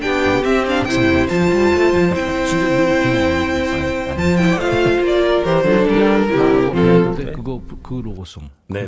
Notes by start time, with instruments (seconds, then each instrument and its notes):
0.00 cello B3, viola D4, violin G4 G5
0.43 viola C4, cello C4, violin E5
0.67 viola D4, violin F5
0.84 cello C3, viola E4, violin C5 G5
1.29 cello F3, viola F4, violin A5
1.52 cello G3
1.74 cello A3
1.93 cello F3
2.13 cello C4, viola E4, violin G5
4.16 cello F3, viola F4, violin A5
4.36 viola E4, violin G5
4.56 cello A3, viola F4, violin F5
4.99 cello A#3
5.06 violin D5
5.22 violin A#4
5.44 cello E3, viola G4, violin C5
5.64 cello F#3, viola D4, violin A4
5.87 cello G3, violin A#4
6.28 cello C3, viola E4, violin G4
6.71 cello F3, viola C4, violin F4 A4